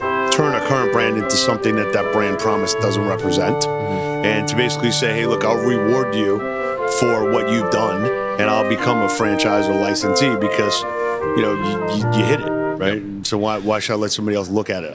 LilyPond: <<
  \new Staff \with { instrumentName = "trumpet" } { \time 4/4 \tempo 4 = 150 c''4 d''2 e''4 | d''2 cis''2 | fis''1~ | fis''4 d''2. |
e''4 f''4 e''4 d''4~ | d''4 dis''4 f''4 g''4~ | g''4 f''4 dis''4 d''4 | c''2 ais'2 | }
  \new Staff \with { instrumentName = "horn" } { \time 4/4 g'4. a'8 b'4 c''4 | b'2 a'2~ | a'1~ | a'4 b'2. |
c''1 | b'4 c''4 ais'2~ | ais'4 c''2 ais'4~ | ais'4 a'4 f'4 g'4 | }
  \new Staff \with { instrumentName = "trombone" } { \time 4/4 e'4 d'4 g'2~ | g'4 e'2. | d'1~ | d'2 g'2~ |
g'4 f'4 g'4 a'4 | g'2 f'4 dis'4~ | dis'4 c'4 f'2 | g'4 f'8 dis'8 d'4 dis'4 | }
  \new Staff \with { instrumentName = "tuba" } { \time 4/4 c'4 b4 g4 c'4 | g4 gis4 a4 a,4 | d1~ | d4 g2. |
c'8 b8 a4 g4 f4 | g4 c'4 d'4 dis'4~ | dis'4 a2 ais4 | dis4 f4 ais,4 dis4 | }
>>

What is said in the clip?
turn a current brand into something that that brand promise doesn't represent. And to basically say hey look i'll reward you for what you've done and i'll become a franchise or licensee because you know you, you, you hit it right? So why, why should i let somebody else look at it?